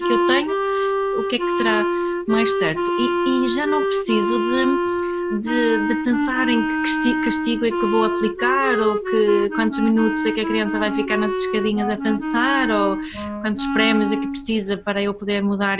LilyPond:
\new Staff \with { instrumentName = "clarinet" } { \time 4/4 \tempo 4 = 133 f'4 g'2 f'4~ | f'4 g'4 f'2 | g'4 f'2. | dis'4. d'8 dis'2~ |
dis'4 f'4. fis'8 gis'4 | fis'8 f'8 dis'8 cis'8 dis'4 e'8 dis'8 | cis'8 fis'4. b8 cis'8 dis'4~ | dis'4 gis4 cis'2 | }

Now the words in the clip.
que eu tenho, o que é que será mais certo. E, e já não preciso de, de, de, pensar em que castigo é que vou aplicar, ou que quantos minutos é que a criança vai ficar nas escadinhas a pensar, ou quantos prémios é que precisa para eu poder mudar